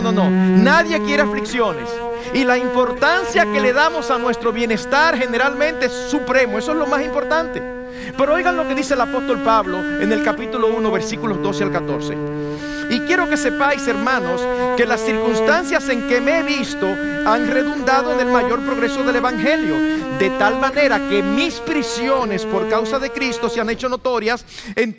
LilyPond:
\new Staff \with { instrumentName = "cello" } { \time 4/4 \tempo 4 = 81 fis4 gis4 ais4 b4 | ais8 gis8 ais4 b2~ | b2. c'4 | cis'4 d'4 a4 d4~ |
d4 d'4. cis'8 b4 | a4 cis'4. d'4. | b4 cis'4 dis'4 c'4 | cis'4 ais4 a4 ais4 | }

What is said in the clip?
no, no. Nadie quiere aflicciones. Y la importancia que le damos a nuestro bienestar generalmente es supremo. Eso es lo más importante. Pero oigan lo que dice el apóstol Pablo en el capítulo 1, versículos 12 al 14. Y quiero que sepáis, hermanos, que las circunstancias en que me he visto han redundado en el mayor progreso del Evangelio, de tal manera que mis prisiones por causa de Cristo se han hecho notorias en